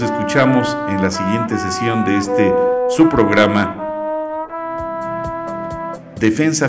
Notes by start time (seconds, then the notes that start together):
0.00 D4
1.12 E4
1.50 F#4
2.25 B3
3.02 E4
3.77 D#4
4.48 E4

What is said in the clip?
escuchamos en la siguiente sesión de este su programa Defensa